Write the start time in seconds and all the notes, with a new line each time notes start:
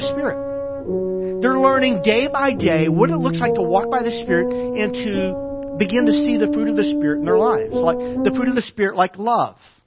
0.00 C#4
0.86 F#3
1.72 C#4
2.58 E3
3.42 A#3
4.26 B3
5.13 C#4
5.98 D4
7.26 A3
7.72 B3
8.14 C4